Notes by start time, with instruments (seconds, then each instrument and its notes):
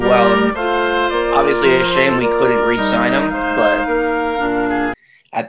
0.00 bassoon G3, clarinet G4, oboe A#4, flute D5
0.54 bassoon A3, clarinet F4, oboe C5, flute F5
1.09 bassoon A#3, flute D5
1.40 oboe A#4
1.63 bassoon F3, flute C5
1.94 oboe A4
2.19 bassoon A#3, oboe A#4, flute D5
2.74 bassoon G3, clarinet D#4, flute D#5
3.29 bassoon G#3, oboe C5, flute F5
3.86 bassoon A#3, oboe A#4
4.37 bassoon A#2, clarinet D4
4.69 oboe G#4